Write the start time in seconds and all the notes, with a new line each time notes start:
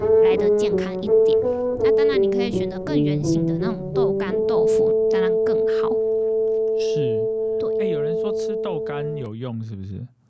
0.00 A3
0.36 G#3
0.70 F#3
1.06 A3
1.42 B3
1.79 A3
2.12 G3
2.52 F#3
2.86 D3
3.23 E3
3.58 F#3
3.93 G3
4.30 A3